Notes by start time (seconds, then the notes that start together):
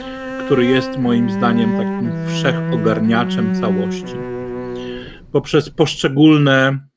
0.00 C4
1.05 G3
2.03 E3
3.05 F#3
4.03 B2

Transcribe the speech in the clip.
który jest moim zdaniem takim wszechogarniaczem całości. Poprzez poszczególne